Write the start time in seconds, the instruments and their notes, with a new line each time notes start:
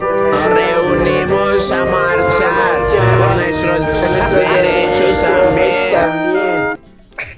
0.00 tuba G3, trombone G4, horn B4, trumpet D5
0.41 tuba F#3, trombone A4, horn A4
0.63 horn B4
0.84 tuba D3, trombone G4, horn C5
1.08 trombone F#4
1.27 tuba G3, trombone G4, horn B4
1.66 tuba C4, horn C5, trumpet D#5
1.89 tuba A#3
2.08 tuba A3, trombone F4, trumpet F5
2.53 tuba A#3, horn A#4, trumpet D5
2.97 tuba A#2
3.37 tuba D#3, trombone D#4, trumpet D#5
3.80 trumpet G5
4.62 trombone D4, trumpet F5
4.68 tuba A#3
5.91 trombone D#4, tuba D#4, trumpet G5
6.34 horn G#4, trumpet F5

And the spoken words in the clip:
te me... Nos reunimos a marchar por nuestros Con nuestros derechos también. también.